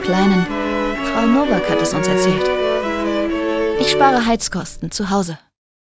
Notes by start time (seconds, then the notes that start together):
0.00 D4 F#4 F#5
0.47 G#3 B4 E5
0.95 A#3 C#4 C#5
1.40 B3 D4 F#4 D5
1.64 E4 G#4
1.91 F#3 F#4 A#4 C#5
2.34 B3 B4 D5
2.59 A3
2.81 G#3 E4 E5
3.04 D5
3.29 A3 A4 C#5
3.74 D3 F#4 D5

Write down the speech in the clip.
Kleinen. Frau Nowak hat es uns erzählt. Ich spare Heizkosten zu Hause.